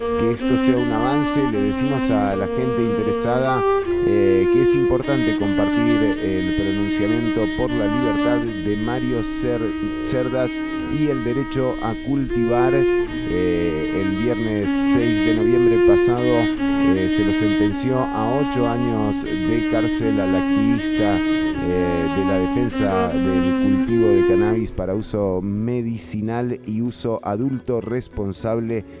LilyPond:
\new Staff \with { instrumentName = "viola" } { \time 4/4 \tempo 4 = 78 ais8 c'8 d'4 c'4 ais4~ | ais8 g'8 f'4. dis'8 d'4 | dis'2 d'4 dis'4~ | dis'1 |
f'4 dis'2 cis'8 dis'8 | f'4 dis'8 cis'8 dis'4 cis'4~ | cis'4 dis'4 cis'4 dis'4 | cis'4. c'16 ais16 c'4 f'4 | }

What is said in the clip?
que esto sea un avance. Le decimos a la gente interesada eh, que es importante compartir el pronunciamiento por la libertad de Mario Cer- Cerdas y el derecho a cultivar. Eh, el viernes 6 de noviembre pasado eh, se lo sentenció a ocho años de cárcel al activista de la defensa del cultivo de cannabis para uso medicinal y uso adulto responsable,